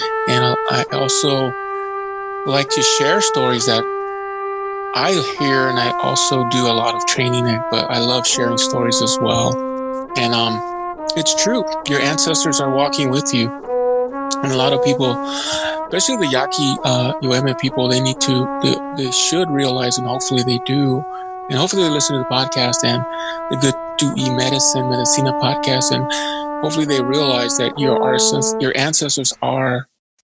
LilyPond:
\new Staff \with { instrumentName = "trombone" } { \time 4/4 \tempo 4 = 67 a'4 g'2 a'4 | g'2 f'2 | e'4~ e'16 c'2 f'8.~ | f'16 dis'4 cis'2 b8 cis'16~ |
cis'16 b8 cis'8 dis'8 e'8 fis'8 dis'8 e'8 dis'16~ | dis'16 cis'4 fis'2~ fis'8.~ | fis'16 e'2~ e'8. d'4~ | d'2 cis'4 a4 | }